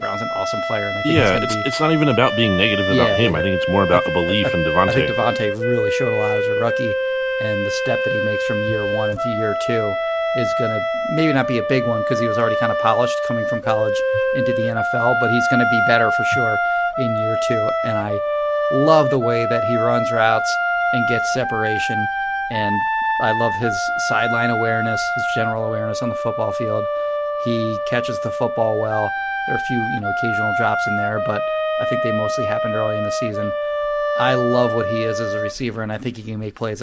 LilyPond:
\new Staff \with { instrumentName = "clarinet" } { \time 4/4 \tempo 4 = 54 e''2 d''4 c''4~ | c''4 b'4 c''2~ | c''16 e''2 d''4.~ d''16~ | d''16 c''4 f''2 e''8.~ |
e''16 d''4 e''4 f''4 g''8.~ | g''16 a''4 f''4.~ f''16 d''4~ | d''2 g''4 f''4 | dis''2 d''2 | }